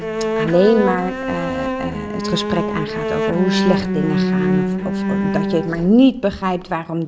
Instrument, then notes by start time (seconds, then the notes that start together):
cello
0.00 A3
0.50 B3
0.98 C4
1.92 G#3
2.87 A3
3.33 G3
3.83 F#3
4.81 G3